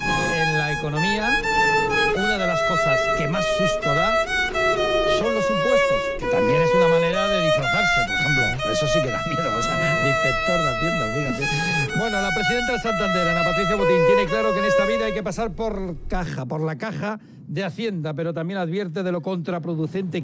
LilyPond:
\new Staff \with { instrumentName = "violin" } { \time 4/4 \tempo 4 = 126 gis''2 a''8 gis''8 a''4 | gis''8 fis''8 e''2 dis''4 | e''4 fis''8 e''8 dis''4 cis''4~ | cis''4 b'2 dis''4 |
f''4 fis''4 dis''4 e''4~ | e''1 | gis''4 fis''2 e''4~ | e''4 b'4 cis''2 | }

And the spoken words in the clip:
En la economía, una de las cosas que más susto da son los impuestos, que también es una manera de disfrazarse, por ejemplo. Eso sí que da miedo, o sea, de inspector de Hacienda, fíjate. Bueno, la presidenta del Santander, Ana Patricia Botín, tiene claro que en esta vida hay que pasar por caja, por la caja de Hacienda, pero también advierte de lo contraproducente